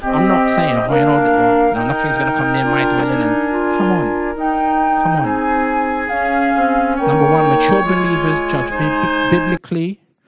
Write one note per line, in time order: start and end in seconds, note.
0.00 0.87 C4
0.00 0.88 C4
0.00 0.88 G4
0.00 0.88 D#5
0.87 1.74 A#3
0.87 1.73 D4
0.87 5.22 A#4
0.87 1.74 F5
1.73 2.60 D#4
1.73 2.61 D#4
1.73 3.04 G5
2.62 4.35 D4
2.62 3.06 F4
3.05 3.50 D#4
3.05 4.35 G#5
3.50 4.35 F4
4.35 5.22 D#4
4.35 6.09 D#4
4.35 5.25 G5
5.22 6.09 C4
5.22 6.95 G#4
5.22 6.09 G#5
6.09 7.37 C#4
6.09 6.52 C#4
6.09 6.95 F5
6.56 6.99 C4
6.95 7.81 A#3
6.95 8.69 C#5
6.95 7.84 G5
7.37 7.80 D#4
7.81 9.55 G#3
7.81 8.71 F4
7.81 9.57 G#5
8.70 9.57 D#4
8.70 9.57 C5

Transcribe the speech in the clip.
I'm not saying, oh, you know, well, you know, nothing's going to come near my dwelling. And come on, come on. Number one, mature believers judge bi- biblically.